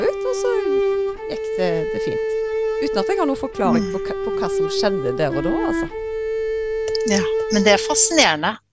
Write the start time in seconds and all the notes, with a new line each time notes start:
0.00 G4
1.17 A4
3.53 G4
5.29 E4
5.90 A4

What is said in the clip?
ut, og så gikk det, det fint. Uten at jeg har noen forklaring på, på, hva som skjedde der og da, altså. Ja, men det er fascinerende.